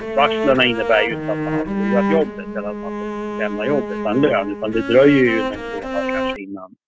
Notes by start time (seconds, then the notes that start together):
0.00 A3
0.56 A#3
1.10 D#3
1.66 G3
2.22 G#3
4.72 C#4
5.26 C4
5.54 A#3
5.82 C4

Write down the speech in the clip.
Varslen innebär ju inte att man har förlorat jobbet eller att man får lämna jobbet utan lön. Utan det dröjer ju någon månad kanske innan.